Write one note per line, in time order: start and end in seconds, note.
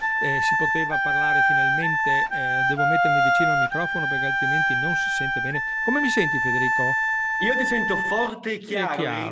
0.00 0.90 A5
0.90 1.81 G5
1.81 2.27 A5
2.29 2.75 G5
2.76 3.68 F5
3.70 5.52 G5
5.52 8.29 A5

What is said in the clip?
eh, si poteva parlare finalmente. Eh, devo mettermi vicino al microfono perché altrimenti non si sente bene. Come mi senti Federico? Io ti sento forte e chiaro, chiaro.